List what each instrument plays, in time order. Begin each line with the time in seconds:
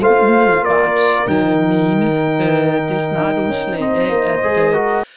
0.00 tuba A3, trombone F4, horn C5, trumpet F5
0.61 tuba A#3, horn A#4, trumpet D5
1.27 tuba D#3, trombone D#4, trumpet G5
3.17 tuba D#4
3.48 tuba C#4
3.78 tuba C4, horn C5, trumpet D#5
4.09 tuba A#3
4.42 tuba G#3, trombone G#4
4.72 trombone F#4, horn A#4